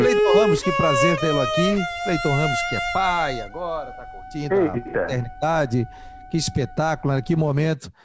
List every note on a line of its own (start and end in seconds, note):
0.00 0.58 G#4
0.62 1.17 C#5
1.17 1.75 D#5
1.76 3.49 F5
3.49 7.51 F#5